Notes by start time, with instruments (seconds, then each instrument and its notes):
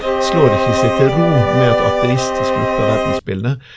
0.00 cello C4, saxophone G4 C5, violin D#5
1.07 cello B3, violin D5, saxophone D5
2.15 cello C4, saxophone C5, violin D#5